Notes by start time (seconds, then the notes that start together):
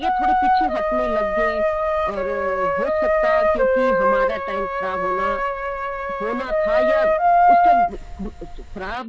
0.00 F#5
0.68 D#5
2.15 C#5
2.85 D#5
3.58 C5
4.28 C#5
6.47 D#5
7.18 F5